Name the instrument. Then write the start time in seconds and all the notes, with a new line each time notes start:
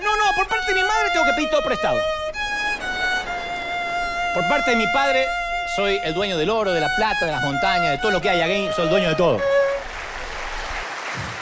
violin
0.00 G#5
0.49 F#5
0.93 F5
1.40 D#5
2.33 G#5
2.80 F#5
3.25 F5
6.63 F#5
7.07 G#5
7.30 F#5
7.52 F5
7.98 F#5
8.22 F5
8.44 D#5
9.37 C#5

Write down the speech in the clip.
No, no, por parte de mi madre tengo que pedir todo prestado. Por parte de mi padre soy el dueño del oro, de la plata, de las montañas, de todo lo que hay aquí, soy el dueño de todo.